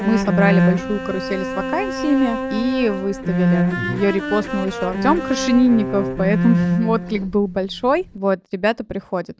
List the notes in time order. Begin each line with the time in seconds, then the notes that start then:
0.00 G3
0.27 F3
0.76 C4
3.25 F3
3.70 F4
3.99 E4
4.19 D4
4.46 C4
4.68 A#3
4.94 G3
5.16 C4
5.67 C3
6.16 F3